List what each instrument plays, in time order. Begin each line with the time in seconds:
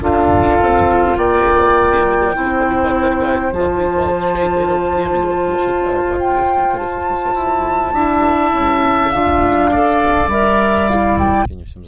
0.00 bassoon D4, clarinet F4, oboe A4, flute F5
0.60 bassoon C4
1.17 bassoon A#3, oboe D5, flute G5
2.33 bassoon C4, clarinet E4, oboe C5
3.52 bassoon F3, clarinet F4, flute A5
5.58 bassoon F4
6.19 flute G5
6.76 flute A5
7.35 bassoon E4
7.93 bassoon D4, clarinet E4, oboe E5
8.52 bassoon C#4
9.11 bassoon D4, clarinet F4, flute F5
9.71 clarinet A4, oboe D5
10.27 bassoon G3, clarinet A#4, flute E5
10.88 clarinet E4, flute F5
11.18 flute G5